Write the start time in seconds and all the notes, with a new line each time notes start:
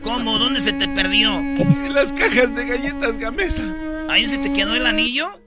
0.00 C#4
3.40 D#4
4.23 C#4
4.65 D#4